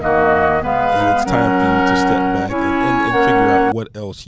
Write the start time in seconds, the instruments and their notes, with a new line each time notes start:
0.00 bassoon D#3, clarinet A#3, oboe F#4, flute D#5
0.60 bassoon G#3, clarinet B3, oboe B4, flute F5
0.95 clarinet D#4
1.12 clarinet B3
1.24 bassoon F#3, clarinet C#4, oboe A#4, flute F#5
2.48 bassoon C#4, clarinet E4, oboe C#5, flute G#5
3.11 bassoon A#3, clarinet C#4, flute F#5